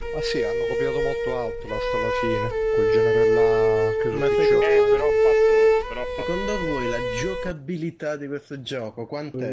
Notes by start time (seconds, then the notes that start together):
0.02 A#4
1.68 B4
2.50 A4
4.17 G#4
5.00 A4
5.81 B4